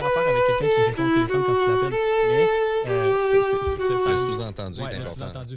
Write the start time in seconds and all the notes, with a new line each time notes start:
0.00 B4
0.61 A4
0.97 E4
1.29 F#4
1.91 A4
2.87 G4
3.78 F#4